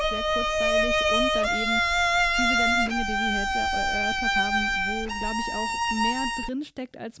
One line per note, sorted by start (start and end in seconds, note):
0.00 1.43 D#5
1.43 2.88 F5
2.89 5.06 G5
5.09 6.49 A#5